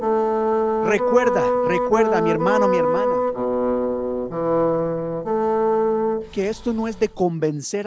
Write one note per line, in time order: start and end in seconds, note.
0.00 0.95 A3
0.96 1.90 B3
1.90 2.37 A3
2.37 3.32 B3
3.33 4.29 B2
4.29 5.24 E3
5.24 6.19 A3